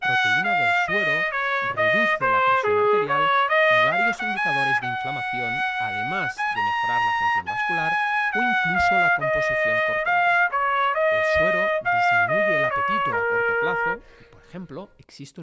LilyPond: \new Staff \with { instrumentName = "trumpet" } { \time 4/4 \tempo 4 = 137 fis''4 f''4 dis''4 cis''4 | dis''4 c''4 gis'4 cis''4 | dis''4 f''8 fis''8 gis''4 fis''4~ | fis''2~ fis''8 gis''8 ais''4~ |
ais''4 gis''2 fis''4 | f''4 dis''2 f''4 | cis''4 dis''2 f''4 | dis''4 cis''4 ais'2 | }